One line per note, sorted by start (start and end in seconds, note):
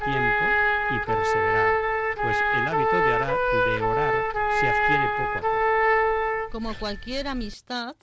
0.00 1.07 G#4
1.07 2.16 A4
2.16 2.71 G#4
2.71 3.25 A4
3.27 3.80 B4
3.80 4.34 A4
4.34 5.41 G#4
5.41 6.51 A4